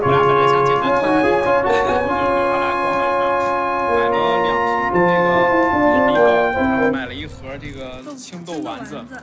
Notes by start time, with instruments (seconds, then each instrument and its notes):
0.00 tuba C#3, trombone F4, horn G#4, trumpet C#5
0.81 tuba C#4, horn C#5, trumpet G#5
1.01 tuba D#4, trombone F#4
1.23 tuba F4, trombone G#4
1.45 tuba C#4, trombone F4
1.63 tuba A#3, trombone F#4, trumpet A5
1.86 tuba B3, trumpet G#5
2.05 tuba C#4, trombone F4
3.88 tuba A#3
4.11 trumpet A#5
4.90 tuba F3, horn C5, trumpet A5
5.35 tuba F4
5.50 tuba E4
5.72 tuba D4, horn D5
5.94 tuba C4
6.13 tuba A#3, trumpet G5
6.52 trombone E4, horn C5
6.59 tuba C4
6.77 horn A#4